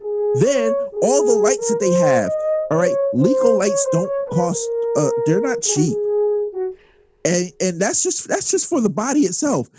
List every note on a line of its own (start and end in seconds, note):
0.00 0.43 G#4
0.43 0.88 C#5
0.92 1.58 G#4
1.58 1.80 A#4
1.80 2.23 C5
2.23 2.68 D#5
2.71 3.16 C#5
3.18 3.63 C5
3.63 3.84 C#5
3.84 4.04 C5
4.04 4.26 C#5
4.27 4.50 B4
4.51 5.64 A#4
5.65 5.75 G#4
5.75 5.87 F#4
5.87 6.52 G#4
6.52 6.75 F#4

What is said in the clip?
Then all the lights that they have, all right, Leco lights don't cost uh they're not cheap. And and that's just that's just for the body itself.